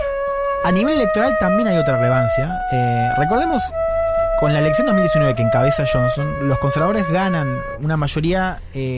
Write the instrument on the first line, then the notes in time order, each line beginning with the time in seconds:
flute
0.00 C#5
0.81 D#5
1.63 E5
2.46 F#5
3.70 E5
4.51 D#5
5.35 E5
5.74 D#5
6.17 C#5